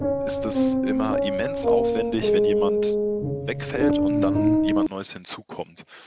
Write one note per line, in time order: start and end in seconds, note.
0.00 0.54 C#4
0.54 1.08 C4
1.09 1.63 C#4
1.63 2.17 A#3
2.20 3.22 G#3
3.22 3.76 C#3
3.79 4.33 D4
4.34 4.86 D#4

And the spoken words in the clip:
ist es immer immens aufwendig, wenn jemand wegfällt und mhm. dann jemand Neues hinzukommt.